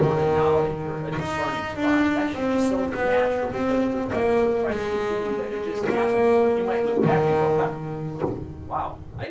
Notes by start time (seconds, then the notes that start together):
0.00 D#3
1.19 D#4
1.76 D4
2.34 C4
2.94 B3
3.52 C4
4.12 A#3
4.70 G#3
5.89 A#3
7.04 D#3